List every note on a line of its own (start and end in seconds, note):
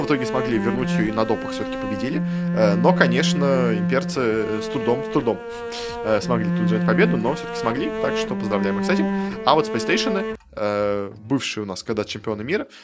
0.00 0.52 A3
0.53 0.79 G3
0.79 1.05 F3
1.07 2.10 C4
2.10 4.14 F3
4.14 5.17 A3
5.21 6.22 A#3
6.22 7.26 F3
7.29 7.76 A#3
7.76 8.28 A3
8.28 9.31 G3
9.33 10.35 A3